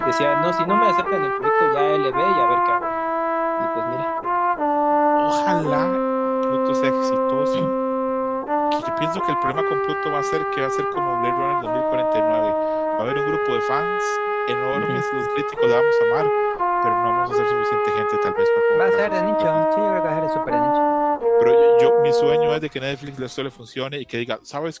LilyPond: \new Staff \with { instrumentName = "trombone" } { \time 4/4 \tempo 4 = 85 e'4 f'8 g'8 a'8 g'8 f'4 | e'2 f'8 d'4. | c'1 | d'8 e'8 f'8 g'2 f'8~ |
f'8 dis'2 gis'4.~ | gis'2 ais'4 gis'8 f'8~ | f'8 gis'4. ais'4 dis'4~ | dis'4 d'4 ais2 | }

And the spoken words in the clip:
Decía, no, si no me aceptan el proyecto, ya LB y a ver qué hago. Y pues mira, Ojalá Pluto sea exitoso. que yo pienso que el problema con Pluto va a ser que va a ser como Blade Runner 2049. Va a haber un grupo de fans enormes, los críticos la vamos a amar, pero no vamos a ser suficiente gente tal vez para Va a ser de nicho, sí, yo creo que va a ser súper de nicho. Pero yo, mi sueño es de que Netflix esto le funcione y que diga, ¿sabes